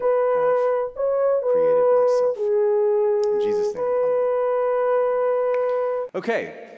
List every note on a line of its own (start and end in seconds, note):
0.00 0.93 B4
0.95 1.42 C#5
1.42 2.36 B4
2.36 3.75 G#4
3.75 6.09 B4